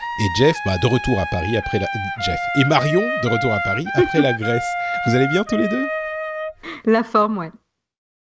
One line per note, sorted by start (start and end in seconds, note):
0.00 0.54 A#5
0.54 1.63 G#5
1.63 2.17 G5
2.17 2.72 F5
2.76 3.26 D#5
3.26 3.80 F5
3.85 4.39 G5
4.41 5.46 F5
5.46 6.55 D#5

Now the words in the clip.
et Jeff, bah, de retour à Paris après la... Jeff et Marion de retour à Paris après la Grèce. Vous allez bien tous les deux? La forme, ouais.